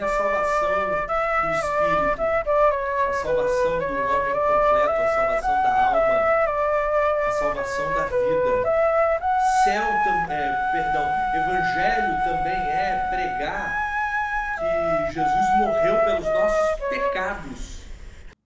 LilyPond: \new Staff \with { instrumentName = "flute" } { \time 4/4 \tempo 4 = 111 d''2 e''4 d''4 | e''8 d''8 cis''4 b'4 cis''4 | d''4 e''4 fis''4 e''4 | d''2 cis''4 b'4 |
e''4 fis''4 gis''4 fis''4~ | fis''1~ | fis''4 gis''2 e''4 | fis''4 e''4 dis''4 cis''4 | }